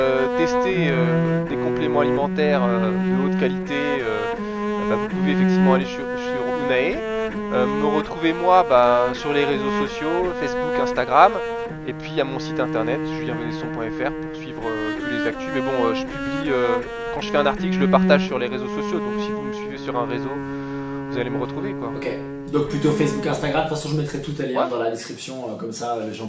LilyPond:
\new Staff \with { instrumentName = "cello" } { \time 4/4 \tempo 4 = 82 b4 e4 b,4 fis4~ | fis4 b8 ais8 gis4 fis4 | b4. a8 gis4 ais4 | b8 ais8 gis8 ais8 b4 ais4 |
dis1 | dis'8 d'8 c'4 cis'8 b8 ais8 gis8 | fis4 gis2 cis4~ | cis2. gis4 | }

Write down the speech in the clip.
tester des compléments alimentaires de haute qualité, bah, vous pouvez effectivement aller sur, sur Unae. me retrouver moi bah, sur les réseaux sociaux, Facebook, Instagram. Et puis il y a mon site internet julienvenesson.fr pour suivre euh, tous les actus. Mais bon, euh, je publie euh, quand je fais un article, je le partage sur les réseaux sociaux. Donc si vous me suivez sur un réseau, vous allez me retrouver quoi. Ok. Donc plutôt Facebook, Instagram. De toute façon, je mettrai tout les liens dans la description, comme ça les gens